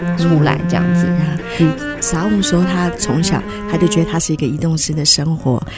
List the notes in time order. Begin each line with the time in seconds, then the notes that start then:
0.00 F3
0.18 C4
0.39 C3
0.57 F3
1.41 A#3
1.59 C4
1.78 D4
1.99 A#3
2.19 D#4
2.40 D4
2.58 C4
2.79 A#3
2.99 G#3
3.20 G3
3.42 G#3